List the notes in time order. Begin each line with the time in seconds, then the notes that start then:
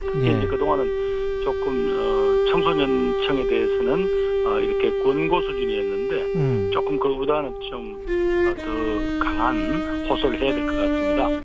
0.01 G4
8.07 F4
8.57 D#4
10.46 D4